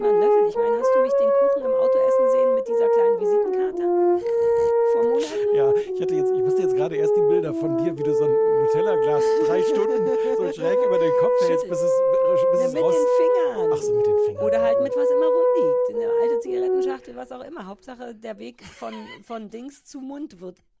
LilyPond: \new Staff \with { instrumentName = "horn" } { \time 4/4 \tempo 4 = 113 gis'4 ais'8 c''8 cis''4 c''4~ | c''4 ais'4 gis'8 fis'8 f'4 | ais'2 gis'4 fis'4~ | fis'4 gis'4 e'4 a'4~ |
a'1 | b'2 c''2 | b'4. a'8 gis'4 cis''4 | b'2 ais'4 fis'4 | }